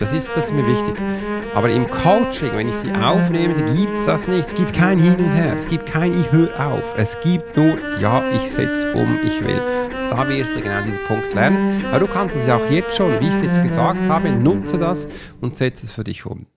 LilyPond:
\new Staff \with { instrumentName = "cello" } { \time 4/4 \tempo 4 = 127 c'8 ais8 gis4 g8 gis8 ais4 | c'4 ais8 gis8 g8 f8 dis4 | gis4 ais8 gis8 dis8 f8 g8 dis8 | ais1 |
dis'8 d'8 c'4 d'4 dis'4 | b4 c'8 d'8 dis'8 f'8 g'4 | g4 c'8 ais8 a4 ais8 a8 | g8 f8 e8 fis8 g8 g,8 d4 | }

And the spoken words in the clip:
Das ist, das ist mir wichtig. Aber im Coaching, wenn ich sie aufnehme, gibt es das nicht. Es gibt kein Hin und Her. Es gibt kein Ich höre auf. Es gibt nur, ja, ich setze um, ich will. Da wirst du genau diesen Punkt lernen. Aber du kannst es ja auch jetzt schon, wie ich es jetzt gesagt habe, nutze das und setze es für dich um.